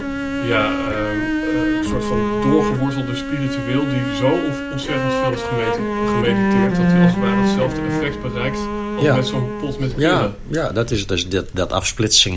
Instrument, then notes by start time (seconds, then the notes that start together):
cello
0.00 C#4
0.94 D#4
1.85 G#3
2.75 C#4
4.87 C4
5.33 A#3
5.78 G#3
6.26 G3
6.70 F3
7.13 G3
7.65 D#3
8.06 G#3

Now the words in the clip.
ja, ehm, eh, soort van doorgewortelde spiritueel, die zo on- ontzettend veel is gemedi- gemediteerd dat hij als het ware hetzelfde effect bereikt als Ja. met zo'n pot met pillen. Ja, ja dat is dus dat, dat afsplitsing.